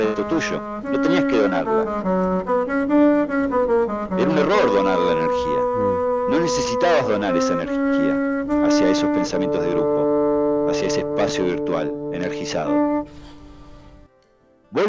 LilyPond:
\new Staff \with { instrumentName = "bassoon" } { \time 4/4 \tempo 4 = 147 gis2 cis'2 | a8 gis8 fis4 b8 cis'8 d'4 | cis'8 b8 ais8 gis8 fis4 b4~ | b1~ |
b4.~ b16 c'4 cis'4~ cis'16~ | cis'8. d'2 d4~ d16~ | d1~ | d2. d'4 | }